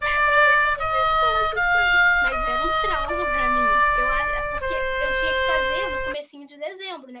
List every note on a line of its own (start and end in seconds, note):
0.01 0.78 D5
0.79 1.55 D#5
1.55 2.31 F5
2.31 3.08 D#5
3.08 4.61 D5
4.61 6.15 C5